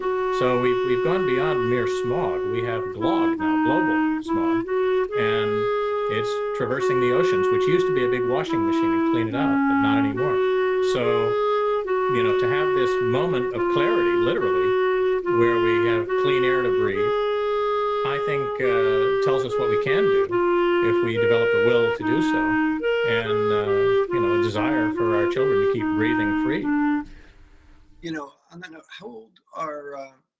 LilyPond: \new Staff \with { instrumentName = "clarinet" } { \time 4/4 \tempo 4 = 71 fis'2.~ fis'8 e'8 | dis'4 e'8 fis'8 gis'2 | fis'2 e'4 cis'4 | fis'4 gis'4 fis'2 |
f'4 fis'4 f'4 fis'4 | gis'2 g'4 gis'8 g'8 | f'4 ais'4 dis'4 ais'8 gis'8 | g'8 f'8 dis'8 f'8 g'8 dis'4 d'8 | }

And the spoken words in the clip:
So we've we've gone beyond mere smog. We have GLOG now, global smog, and it's traversing the oceans, which used to be a big washing machine and clean it out, but not anymore. So, you know, to have this moment of clarity, literally, where we have clean air to breathe, I think uh, tells us what we can do if we develop the will to do so, and uh, you know, a desire for our children to keep breathing free. you know, on that note, how old are uh,